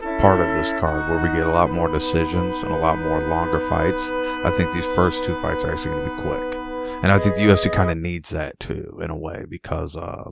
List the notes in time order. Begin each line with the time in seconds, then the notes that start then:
0.00 C#4 E4 A4 E5
0.83 D#4 F#4 F#5
1.65 B3 B4
7.13 G#4 D#5